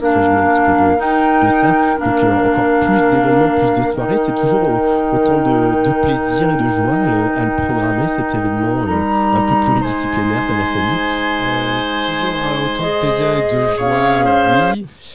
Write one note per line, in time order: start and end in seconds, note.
0.00 0.98 A#3
0.00 0.97 D4
0.00 9.81 A#4
0.00 1.00 F5
0.97 1.96 D#4
0.97 1.97 D#4
0.97 1.99 G5
1.97 3.94 A#3
1.97 3.93 D4
1.97 3.92 F5
3.92 6.89 D#3
3.92 12.80 D#4
3.92 8.84 G5
6.90 8.86 D#4
8.85 9.83 G3
8.85 9.83 A#5
9.81 13.76 G#3
9.81 13.74 C5
9.81 12.78 G#5
12.79 14.75 G#4
12.79 13.77 D#5
13.76 14.75 C#4
13.76 14.25 C#5
13.76 14.75 F5
14.25 14.74 C5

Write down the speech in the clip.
se réjouit un petit peu de, de ça. Donc euh, encore plus d'événements, plus de soirées. C'est toujours au- autant de, de plaisir et de joie euh, à le programmer cet événement euh, un peu pluridisciplinaire de la folie. Toujours autant de plaisir et de joie, oui.